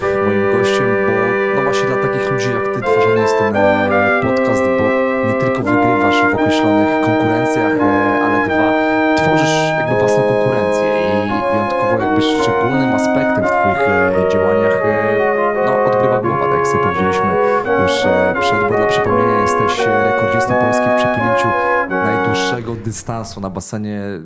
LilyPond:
<<
  \new Staff \with { instrumentName = "trumpet" } { \time 4/4 \tempo 4 = 85 d''1 | f''8 a''8 g''8 f''8 e''2 | f''4 g''2 gis''4 | g''2 gis''2~ |
gis''4 fis''2 f''4 | dis''2. cis''4~ | cis''4 fis''4 f''8 dis''8 cis''4 | fis''4 gis''2 fis''4 | }
  \new Staff \with { instrumentName = "horn" } { \time 4/4 b'1 | c''4 d''4 c''2 | ais'1~ | ais'2 c''2 |
cis''8 c''8 ais'4 dis''4. cis''8~ | cis''2 c''4 gis'4 | ais'8 b'8 cis''4 gis'2 | cis''4 dis''4 cis''8 b'8 ais'4 | }
  \new Staff \with { instrumentName = "trombone" } { \time 4/4 g'1 | f'8 e'8 d'8 g'2~ g'8 | f'4 dis'2 f'4 | dis'1 |
f'4 fis'8 f'8 dis'4 f'8 gis'8 | ais'4 gis'8 fis'16 f'16 fis'4 f'4 | fis'4 cis'8 dis'8 f'8 fis'8 f'4 | fis'2 f'4 cis'4 | }
  \new Staff \with { instrumentName = "tuba" } { \time 4/4 g1 | a4 b4 c'2 | d'4 dis'2 d'4 | dis'4 dis4 gis2 |
cis'4 dis'8 cis'8 c'4 cis'4 | fis4 gis2 cis4 | fis8 gis8 ais8 b8 cis'4 b4 | ais4 b4 cis'4 fis4 | }
>>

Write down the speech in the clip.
moim gościem, bo no właśnie dla takich ludzi jak Ty tworzony jest ten podcast, bo nie tylko wygrywasz w określonych konkurencjach, ale dwa, tworzysz jakby własną konkurencję i wyjątkowo jakby szczególnym aspektem w Twoich działaniach no, odgrywa głowa, tak jak sobie powiedzieliśmy już e, przed, bo dla przypomnienia jesteś rekordzistą Polski w przepłynięciu najdłuższego dystansu na basenie